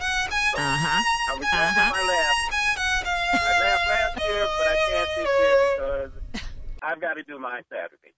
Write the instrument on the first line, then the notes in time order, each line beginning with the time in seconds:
violin
0.00 F#5
0.31 G#5
0.55 A#5
1.42 G#5
1.93 A#5
2.51 G#5
2.76 F#5
3.04 F5
4.18 D#5
5.24 C#5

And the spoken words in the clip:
So uh-huh. I'm returning uh-huh. my laugh. I laughed last year, but I can't this year because I've got to do my Saturday.